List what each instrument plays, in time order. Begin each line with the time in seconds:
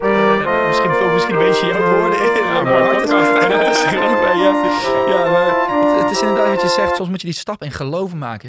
0.00 bassoon G3, trombone G4, horn A#4, trumpet D5
0.42 bassoon A3, trombone F4, horn C5, trumpet D#5
0.88 bassoon A#3, trumpet D5
1.08 horn A#4
1.31 bassoon D#3, trombone G4, trumpet C5
1.75 bassoon F3, trombone F4, horn A4
2.18 bassoon A#3, horn A#4, trumpet D5
2.63 bassoon C4, trombone G4, horn C5, trumpet D#5
3.03 bassoon D4, trombone F4, horn A#4
3.10 trumpet F5
3.49 trombone D#4, bassoon D#4, trumpet G5
3.93 trombone F4, horn C5, trumpet A5
4.36 bassoon D4, horn D5, trumpet A#5
4.80 bassoon E4, trombone G4, horn C5
5.24 bassoon F4, trombone F4, trumpet A5
5.45 bassoon E4
5.68 bassoon D4, horn D5, trumpet A#5
6.13 bassoon E4, trombone G4, horn C5
6.56 trombone F4, bassoon F4, trumpet A5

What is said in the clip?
eh, misschien ik misschien een beetje jouw woorden in. Ja, hart podcast. Is, is er ook bij. Ja. Super, ja. Ja, maar het, het is inderdaad wat je zegt. Soms moet je die stap in geloven maken.